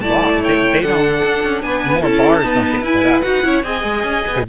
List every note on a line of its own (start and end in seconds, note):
0.00 0.81 A3
0.00 0.82 E4
0.00 0.41 D5
0.00 0.40 A5
0.41 0.82 C#5
0.41 0.81 G5
0.81 1.22 D3
0.81 2.00 D4
0.81 1.62 A4
0.81 1.61 F#5
1.24 1.43 D4
1.43 1.62 C#4
1.62 2.02 B3
1.62 2.01 B4
1.62 2.02 G#5
2.00 2.41 C#4
2.00 2.41 E4
2.00 2.41 A4
2.00 2.83 A5
2.41 2.83 B3
2.41 2.81 D#4
2.41 3.44 B4
2.81 3.21 E4
2.81 3.23 E4
2.81 3.21 G#5
3.21 3.44 D#4
3.21 3.43 F#4
3.21 3.61 F#5
3.43 3.63 C#4
3.43 3.63 E4
3.43 3.64 C#5
3.63 3.83 C4
3.63 4.44 G#4
3.63 4.44 D#5
3.63 4.44 G#5
3.83 4.03 G#3
4.03 4.23 C#4
4.26 4.44 B3